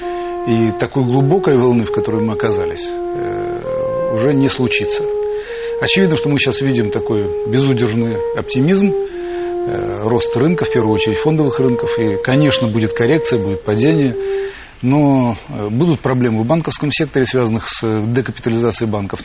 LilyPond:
\new Staff \with { instrumentName = "horn" } { \time 4/4 \tempo 4 = 132 f'2 fis'2 | gis'8 ais'8 gis'4 f'2 | c''4. ais'8 gis'2 | ais'2 gis'2~ |
gis'4. ais'4 gis'8 g'4 | f'2 ais'4 a'4~ | a'4 ais'2 c''4 | ais'2 gis'4 g'4 | }